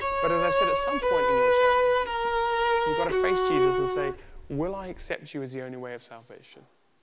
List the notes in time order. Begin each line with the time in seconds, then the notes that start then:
0.00 C#5
1.02 B4
2.05 A#4
3.10 F#4